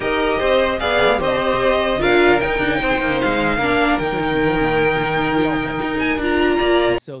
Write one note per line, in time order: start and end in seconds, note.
0.00 0.39 D#4
0.00 0.79 G4
0.00 0.38 A#4
0.00 0.79 D#5
0.38 0.80 C4
0.38 0.78 C5
0.79 1.20 B3
0.79 1.18 G#4
0.79 1.19 D5
0.79 1.19 F5
1.18 2.00 C4
1.18 1.98 G4
1.18 1.99 C5
1.18 2.02 D#5
1.99 2.40 D4
1.99 2.39 F4
1.99 2.79 A#4
1.99 2.40 F5
2.40 3.60 D#4
2.40 2.58 D#4
2.40 3.20 G5
2.58 2.78 D4
2.80 3.00 C4
2.80 3.57 C5
3.00 3.20 A#3
3.20 3.57 G#3
3.20 3.98 F5
3.57 3.97 A#3
3.57 4.01 D4
3.57 6.56 A#4
3.98 5.79 D#3
3.98 6.21 D#4
3.98 5.98 G5
5.81 6.17 D#4
5.99 6.19 G#5
6.17 6.57 D4
6.17 6.98 F4
6.24 6.98 A#5
6.56 6.98 A#3
6.56 6.96 D5